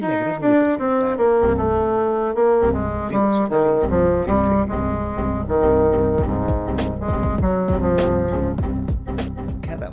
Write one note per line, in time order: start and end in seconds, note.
0.01 0.40 D#4
0.41 0.79 D4
0.79 1.17 C4
1.17 1.56 A#3
1.57 2.34 A3
2.34 2.73 A#3
2.73 3.11 G#3
3.11 3.49 G3
3.49 3.87 D#3
3.89 4.27 F3
4.27 4.66 G3
4.67 5.45 G#3
5.48 6.26 D#3
6.26 7.00 G#2
7.00 7.38 G#3
7.41 7.80 F#3
7.80 8.55 F3